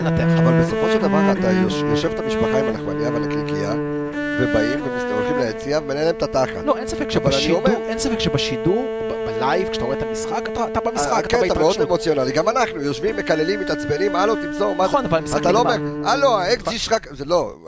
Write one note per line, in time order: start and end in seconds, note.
0.00 0.69 E3
0.69 1.00 A3
1.00 1.35 G3
1.38 1.68 F#3
1.68 2.03 D3
2.05 2.74 A3
2.75 4.13 D3
4.13 4.79 D4
4.79 5.48 B3
5.48 13.07 A3
13.10 15.14 D4
15.14 16.52 D3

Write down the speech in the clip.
לנתח. אבל בסופו של דבר, אתה יוש- יושב את המשפחה עם הלחמניה והנקניקייה, ובאים והולכים ליציע ומנהל להם את התחת. לא, אין ספק שבשידור, אומר- אין ספק שבשידור, או ב- בלייב, כשאתה רואה את המשחק, אתה, אתה במשחק, אתה הקטע מאוד בהתרגשות. אמוציונלי, גם אנחנו יושבים, מקללים, מתעצבנים, הלו, תמסור, מה נכון, זה? אבל המשחק אתה לא נגמר. אומר, הלו, האקג'י שלך, זה לא,